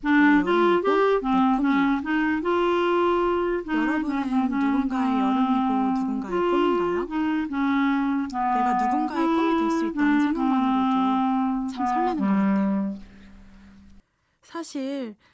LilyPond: \new Staff \with { instrumentName = "clarinet" } { \time 4/4 \tempo 4 = 148 d'4 f'4 g'4 c'4 | cis'4 dis'4 f'2~ | f'4 dis'4 cis'8 c'8 cis'4 | c'2.~ c'8 f'8~ |
f'4. dis'4 cis'4.~ | cis'8 b2 e'4.~ | e'8 d'4 c'2~ c'8~ | c'4 b4 g2 | }